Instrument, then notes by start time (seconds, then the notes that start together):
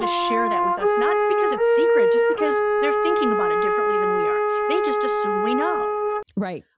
trombone
0.00 F4
0.80 G#4
1.57 A#4
2.37 G#4